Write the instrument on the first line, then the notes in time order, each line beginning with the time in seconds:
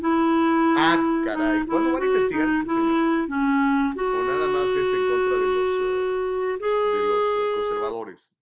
clarinet
0.00 E4
1.31 D#4
1.66 E4
1.97 F#4
2.30 D#4
2.65 E4
3.27 C#4
3.95 F#4
6.59 G#4